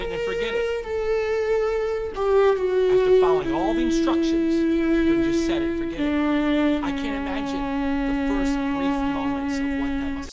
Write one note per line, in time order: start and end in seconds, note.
0.00 0.84 A#4
0.84 2.12 A4
2.15 2.56 G4
2.56 3.42 F#4
3.43 5.97 E4
5.97 6.82 D4
6.82 10.25 C#4